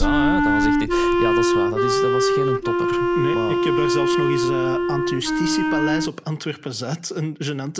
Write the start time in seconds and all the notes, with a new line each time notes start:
0.01 D4
0.87 F4
1.73 G4
2.62 F4
5.22 D#4